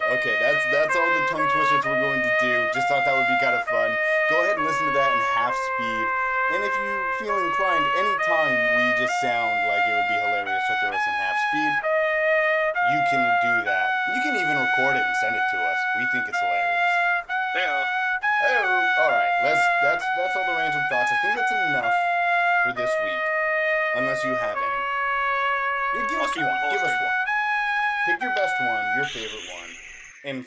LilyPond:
\new Staff \with { instrumentName = "trumpet" } { \time 4/4 \tempo 4 = 66 dis''4 c''8 cis''8 dis''4 f''4 | dis''4 cis''4 c''2 | cis''4 dis''4 f''4. fis''8 | gis''4 dis''4 f''4 fis''4~ |
fis''2 f''4 fis''4 | gis''8 fis''8 f''4 fis''4 gis''8 fis''8 | f''4 dis''2 cis''4~ | cis''4 fis''4 gis''4 fis''4 | }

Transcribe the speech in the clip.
Okay, that's that's all the tongue twisters we're going to do. Just thought that would be kind of fun. Go ahead and listen to that in half speed. And if you feel inclined, anytime we just sound like it would be hilarious to throw us in half speed, you can do that. You can even record it and send it to us. We think it's hilarious. Hey, Oh, all right. Let's. That's that's all the random thoughts. I think that's enough for this week, unless you have any. Yeah, give I'll us one. Give us one. Pick your best one, your favorite one, and